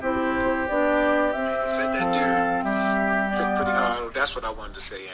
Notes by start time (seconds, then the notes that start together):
0.00 C4 E4 G4 C5
0.68 B3 D4 D5
1.32 C4 E5
1.98 F3 A4 F5
2.62 G3 G4 E5
3.29 B3 D5
3.64 F4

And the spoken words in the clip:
Hey, they said that dude hit pretty hard. That's what I wanted to say.